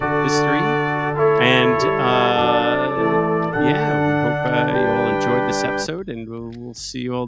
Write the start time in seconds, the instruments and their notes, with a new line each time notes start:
0.00 tuba D3, trombone F#4, horn A4, trumpet D5
1.15 tuba A3, trombone E4, trumpet C#5
1.77 tuba G3
2.36 tuba F#3, trombone D4, trumpet D5
2.95 tuba E3, trombone A3
3.52 tuba D3, trombone D4, trumpet F#5
4.69 tuba G3, horn B4, trumpet G5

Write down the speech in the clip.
history, and uh, yeah, we hope uh, you all enjoyed this episode, and we'll, we'll see you all